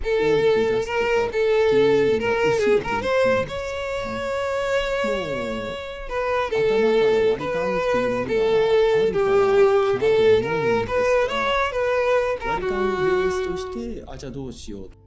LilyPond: \new Staff \with { instrumentName = "violin" } { \time 4/4 \tempo 4 = 138 a'2 ais'4 a'4~ | a'4 ais'4 gis'8 ais'8 c''4 | cis''1~ | cis''2 b'4 a'4~ |
a'4 b'2 a'4~ | a'4 g'2 a'4 | ais'4 b'4 cis''4 b'4~ | b'8 ais'8 fis'2. | }